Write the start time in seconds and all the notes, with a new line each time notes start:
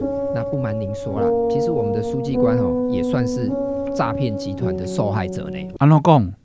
0.00 C#4
1.16 A#3
2.34 B3
3.48 C#4
4.59 F#3